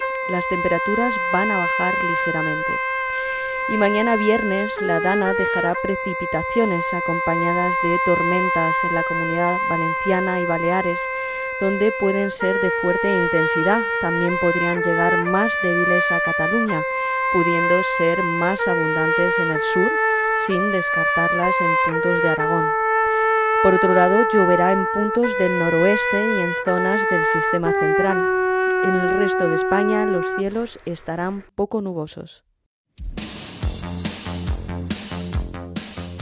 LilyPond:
\new Staff \with { instrumentName = "trumpet" } { \time 4/4 \tempo 4 = 63 c''1~ | c''4 gis'8 ais'8 c''2~ | c''1~ | c''4 ais'2 c''8 a'8 |
d''4. c''2 ais'8~ | ais'8 a'4 d''4 c''8 ais'8 a'8~ | a'2~ a'8 b'4. | a'4 g'8 fis'2~ fis'8 | }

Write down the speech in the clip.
Las temperaturas van a bajar ligeramente. Y mañana viernes la Dana dejará precipitaciones acompañadas de tormentas en la comunidad valenciana y Baleares, donde pueden ser de fuerte intensidad. También podrían llegar más débiles a Cataluña, pudiendo ser más abundantes en el sur, sin descartarlas en puntos de Aragón. Por otro lado, lloverá en puntos del noroeste y en zonas del sistema central. En el resto de España los cielos estarán poco nubosos.